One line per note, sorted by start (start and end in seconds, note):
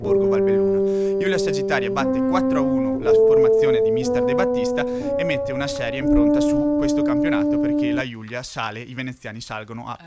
0.02 1.98 G3
1.98 2.98 C4
3.03 4.02 A3
4.02 5.00 B3
5.00 6.00 C#4
6.00 8.00 D4